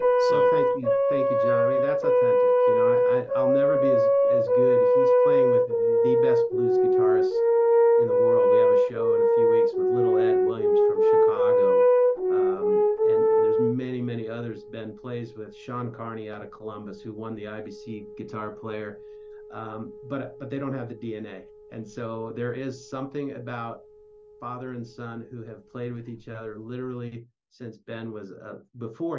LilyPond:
\new Staff \with { instrumentName = "horn" } { \time 4/4 \tempo 4 = 74 b'4 cis''4. b'4. | cis''4. b'4. ais'4 | fis'4 ais'4 b'4 ais'4 | fis'4 gis'8 a'8 b'4 fis'8 gis'8 |
a'4 gis'2.~ | gis'1~ | gis'1~ | gis'1 | }